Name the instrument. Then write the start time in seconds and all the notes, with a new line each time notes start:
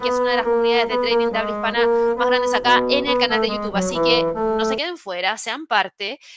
bassoon
0.00 B3
0.43 A#3
0.89 B3
1.09 A#3
1.32 G#3
1.74 A#3
2.16 B3
2.63 B2
3.05 B3
3.29 A3
3.47 G#3
3.74 F#3
3.92 E3
4.33 A3